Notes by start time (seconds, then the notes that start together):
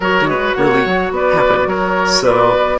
0.00 F#3 F#4 A#4 C#5
0.25 G#3 B4
0.54 A#3 C#5 F#5
0.85 F#3
1.11 B3 B4 D5
1.66 F#3 A#4 C#5
2.23 B3 B4 D5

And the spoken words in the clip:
didn't really happen. So,